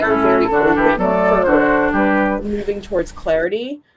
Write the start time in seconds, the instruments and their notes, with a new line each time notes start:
0.00 bassoon A2, clarinet C#4, oboe E4, flute A4
0.49 bassoon D3, clarinet D4, oboe F#4
0.75 bassoon E3, oboe G4
0.97 bassoon F#3, clarinet A3, oboe A4, flute D5
1.43 bassoon D3, clarinet D4, oboe F#4, flute C5
1.92 bassoon G3, oboe G4, flute B4